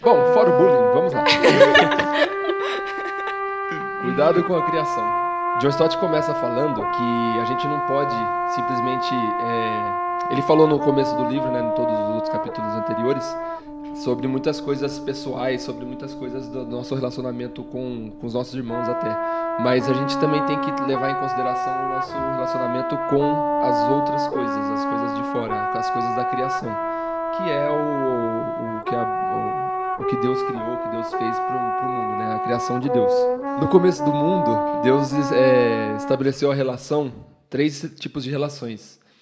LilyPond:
\new Staff \with { instrumentName = "trombone" } { \time 4/4 \tempo 4 = 53 b4 d'4 g'2 | f'4 e'4 f'2~ | f'4. d'8 dis'4 e'4 | d'1~ |
d'8 e'4 cis'4 fis'4 e'8~ | e'8 d'4 cis'4 fis'4 e'8~ | e'4. fis'4 g'8 e'8 fis'8~ | fis'4 b8 cis'8 d'4 cis'4 | }